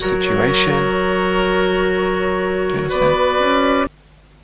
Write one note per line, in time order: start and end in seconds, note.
0.00 2.92 F#3
0.00 3.87 F#4
0.00 2.89 A#4
0.00 2.90 C#5
2.89 3.39 B3
2.89 3.86 B4
2.89 3.87 D5
3.39 3.87 C#4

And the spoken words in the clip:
situation. Do you understand?